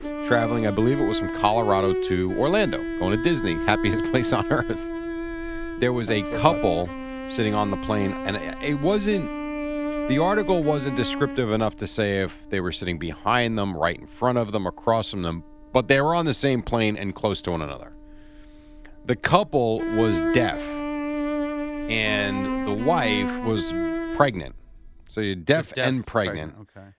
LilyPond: \new Staff \with { instrumentName = "viola" } { \time 4/4 \tempo 4 = 79 d'4 e'4 fis'4 e'4~ | e'1 | d'4 c'2. | d'2 cis'4 d'4~ |
d'1~ | d'1~ | d'2 e'4 d'4~ | d'4 c'4 b4 e'4 | }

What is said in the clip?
traveling. I believe it was from Colorado to Orlando, going to Disney, happiest place on earth. There was a Not so much. couple sitting on the plane, and it, wasn't. The article wasn't descriptive enough to say if they were sitting behind them, right in front of them, across from them, but they were on the same plane and close to one another. The couple was deaf, and the wife was pregnant. So you're deaf, Deaf, and pregnant, Okay.